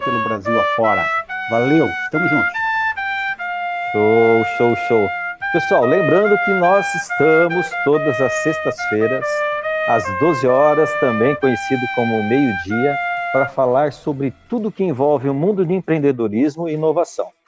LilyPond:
\new Staff \with { instrumentName = "trumpet" } { \time 4/4 \tempo 4 = 142 cis''4 d''4 e''4 fis''4~ | fis''4 f''4 a''4 g''4 | f''1~ | f''8. g''4 dis''4 f''4 g''16~ |
g''8. f''4 g''8 f''8 dis''4~ dis''16~ | dis''8. f''8 dis''8 d''4 dis''4 c''16~ | c''8. d''2~ d''16 g''4~ | g''2 f''2 | }